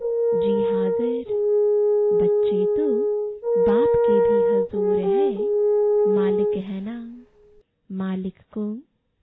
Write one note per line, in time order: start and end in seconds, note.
0.00 1.25 A#4
1.25 3.42 G#4
3.42 4.68 A#4
4.72 5.02 G#4
5.02 5.33 G4
5.35 6.61 G#4